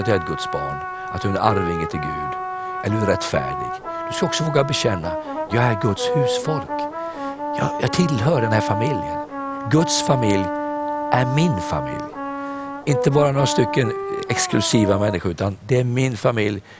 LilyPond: \new Staff \with { instrumentName = "trombone" } { \time 4/4 \tempo 4 = 126 fis'2. gis'4 | fis'2 e'4 fis'4 | e'2~ e'8 dis'8 cis'16 dis'16 e'8~ | e'8 b4 cis'8 d'8 e'8 cis'8 d'8~ |
d'8 cis'4 d'2 cis'8~ | cis'8 d'2.~ d'8~ | d'4. cis'4. b8 cis'8 | d'4 g'4 fis'8 e'8 dis'4 | }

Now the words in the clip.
att jag är ett Guds barn, att du är en arvinge till Gud, eller du är rättfärdig. Du ska också våga bekänna, jag är Guds husfolk. Jag, jag tillhör den här familjen. Guds familj är min familj. Inte bara några stycken exklusiva människor, utan det är min familj.